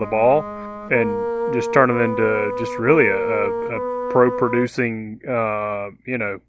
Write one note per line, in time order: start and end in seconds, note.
0.00 0.91 G#3
0.91 1.85 A#3
1.88 2.82 B3
2.84 3.71 A#3
3.71 4.65 B3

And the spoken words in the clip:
the ball, and just turn it into just really a, a, a pro producing, uh, you know,